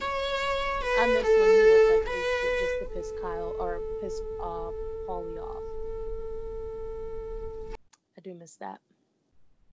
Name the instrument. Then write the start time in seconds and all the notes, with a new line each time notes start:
viola
0.00 C#5
0.81 B4
1.23 A4
2.06 B4
2.86 A4